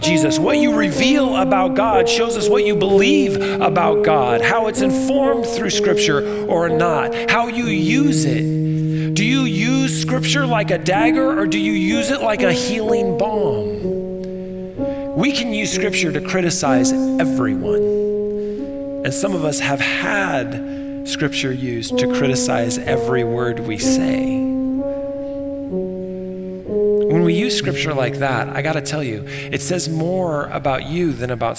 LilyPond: \new Staff \with { instrumentName = "tuba" } { \time 4/4 \tempo 4 = 63 dis'8 d'8 c'4 ais8 gis8 g4 | gis8 ais8 c'8 ais8 gis4 ais4 | dis2.~ dis8 dis'8~ | dis'8 cis'8 b8 ais8 gis8 fis4 cis'8~ |
cis'8 fis4 c'4 gis4 cis'8~ | cis'2. b4 | ais4 c'4 cis'4 fis4 | gis4 cis2. | }